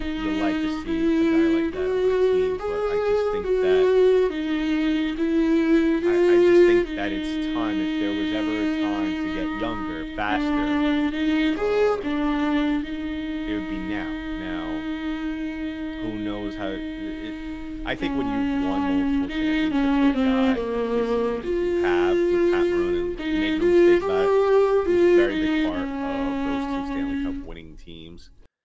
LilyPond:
\new Staff \with { instrumentName = "viola" } { \time 4/4 \tempo 4 = 70 dis'4 e'4 fis'4 gis'4 | fis'4 dis'4 e'4 f'4 | dis'1 | d'4 dis'8 gis'8 d'4 dis'4~ |
dis'1~ | dis'4 cis'4. dis'8 cis'8 c'8 | ais4 f'2 dis'8 f'8 | g'4 f'8 dis'8 cis'2 | }